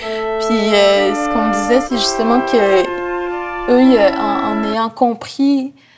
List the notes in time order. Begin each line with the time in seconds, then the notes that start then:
0.00 A3 A4 E5
0.93 D4 D5 F5
1.88 E4 G4 C5 G5
2.84 F4 A5
3.30 D5
3.78 C#4 E4 E5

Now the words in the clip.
Puis euh, ce qu'on me disait, c'est justement que eux, en, ayant compris